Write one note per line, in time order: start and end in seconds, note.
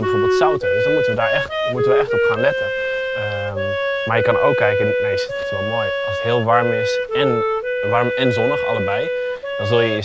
0.01 0.59 F#4
0.60 1.18 B4
1.18 1.47 C#5
1.48 1.75 D#5
1.75 2.04 G#4
2.06 2.35 A#4
2.35 3.52 C5
3.54 4.12 C#5
4.12 5.28 B4
5.28 6.46 C#5
6.49 7.07 B4
7.08 7.62 A4
7.62 9.38 B4
9.42 10.01 C#5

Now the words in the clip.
het bijvoorbeeld zouter. Dus dan moeten we daar echt, moeten we echt op gaan letten. Ehm, maar je kan ook kijken, nou, je ziet het wel mooi, als het heel warm is en, warm en zonnig, allebei. Dan zul je in